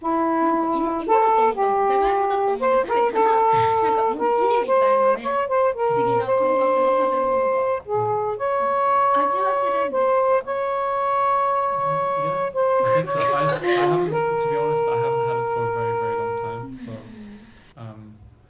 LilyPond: \new Staff \with { instrumentName = "saxophone" } { \time 4/4 \tempo 4 = 115 e'2 a'4 g'4~ | g'4 c''8 ais'8 a'2 | ais'4 c''4 cis''8 c''8 ais'4 | c''2. gis'4 |
cis''2. c''4 | cis''1 | c''4 cis''4 f'4 ais'4~ | ais'1 | }